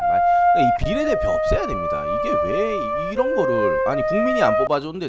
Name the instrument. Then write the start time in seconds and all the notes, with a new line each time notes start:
flute
0.00 F5
0.81 D#5
1.58 D5
3.15 C5
3.90 D#5